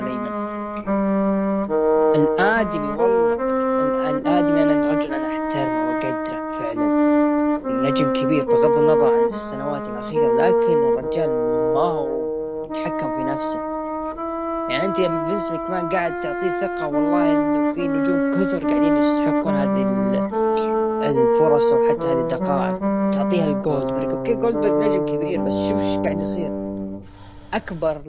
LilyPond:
\new Staff \with { instrumentName = "bassoon" } { \time 4/4 \tempo 4 = 71 gis4 g4 dis4 gis8 ais8 | c'4 d'4 dis'2 | d'4 c'4 ais4 gis4 | ais4 dis2 dis'4~ |
dis'8. e'2~ e'16 f'4 | d'4 cis'4 d'4 g4 | a4 ais4 e8 fis8 g4 | c4 d4 g,2 | }